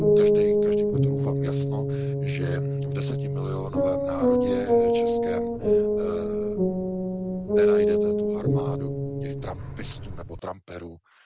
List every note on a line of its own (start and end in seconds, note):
0.00 0.93 G#3
0.93 3.74 C#3
3.74 4.20 C#4
4.20 4.66 B3
4.66 5.60 A#3
5.64 6.56 G#3
6.56 7.48 F#3
7.48 8.42 G#3
8.45 9.39 C#3